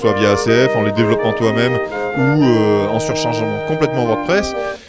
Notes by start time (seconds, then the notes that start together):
0.00 A#3 F4 A#4 D5
0.24 G#3
0.45 G3 D#4 D#5
0.94 G#3 G#4 C5
1.17 A#3 D5
1.40 C4 G4 D#5
1.67 A#3
1.89 G#3 C5 F5
2.14 A#3 D4 A#4
2.38 D#3 D#4 G5
3.82 D#4
4.04 D4 F4
4.28 C4 G4 D#5
4.52 A#3 D5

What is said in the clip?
soit via ACF, en les développant toi-même ou euh, en surchargement complètement WordPress.